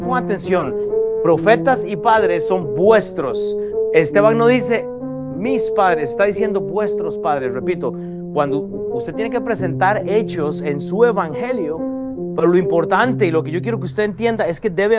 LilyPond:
\new Staff \with { instrumentName = "tuba" } { \time 4/4 \tempo 4 = 138 f4 fis8 gis8 a4 e4 | gis4 a4 gis8 fis4 gis8~ | gis8 a4 d4 b4 c'8~ | c'8 a4 ais4 g4 gis8~ |
gis4 g8 f2 g8 | gis8 ais8 c'4 c4 f4~ | f2 b4 c'4 | f4 g4 c2 | }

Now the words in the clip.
pongan atención, profetas y padres son vuestros. Esteban no dice mis padres, está diciendo vuestros padres. Repito, cuando usted tiene que presentar hechos en su evangelio, pero lo importante y lo que yo quiero que usted entienda es que debe